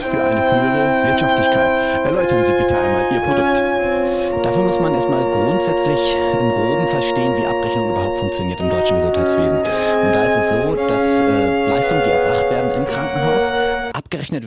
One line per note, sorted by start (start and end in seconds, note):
0.00 2.17 C4
0.00 2.14 E4
0.00 3.24 C5
0.00 2.15 G5
2.15 8.59 F4
2.15 2.70 F4
2.15 4.30 G#5
2.70 3.23 D#4
3.25 3.78 C#4
3.25 8.59 C#5
3.78 4.31 C4
4.31 8.59 A#3
4.31 9.63 A#5
8.59 9.12 D#4
8.59 9.66 F#4
8.59 10.73 D#5
9.12 9.65 C#4
9.63 10.75 C4
9.63 12.87 G#4
9.63 10.70 G#5
10.74 11.81 C#4
10.74 13.92 C#5
10.74 12.89 F5
11.81 12.88 B3
12.87 13.92 A#3
12.87 13.92 A#4
12.87 13.92 F#5